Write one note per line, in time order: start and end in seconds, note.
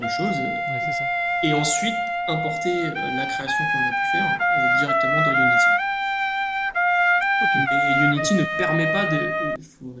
0.01 2.94 F5
2.94 3.42 G5
3.46 3.91 G#5
3.91 4.38 G5
4.39 4.86 F5
4.87 5.33 E5
5.33 5.78 F5
5.78 6.73 G5
6.74 7.20 F5
7.20 7.66 G5
7.66 8.14 F5
8.16 9.56 D#5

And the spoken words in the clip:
de choses. Ouais, c'est ça et ensuite importer euh, la création qu'on a pu faire euh, directement dans Unity. Mais Unity ne permet pas de, euh,